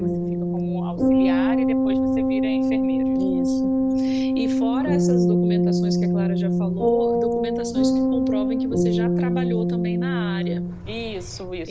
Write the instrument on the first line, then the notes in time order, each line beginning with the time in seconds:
tuba
0.00 F3
0.99 C4
4.86 F3
6.79 A#3
7.74 C4
8.73 F3